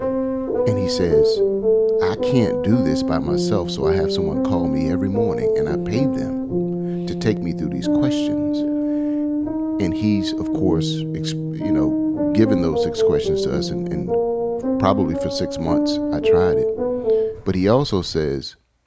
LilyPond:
\new Staff \with { instrumentName = "tuba" } { \time 4/4 \tempo 4 = 111 c'4 b4 a8 g8 a4 | b4 c'4 f4 g4 | c'4. ais8 a8 f8 c'4 | f2~ f8 d'4.~ |
d'4. dis'2 dis8~ | dis4. dis'4 d'8 c'8 ais8 | a8 g8 f4 ais4 c'4 | cis'4 d'4 a4 b8 a8 | }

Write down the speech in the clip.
And he says, I can't do this by myself, so I have someone call me every morning and I pay them to take me through these questions. And he's, of course, ex- you know, given those six questions to us, and, and probably for six months I tried it. But he also says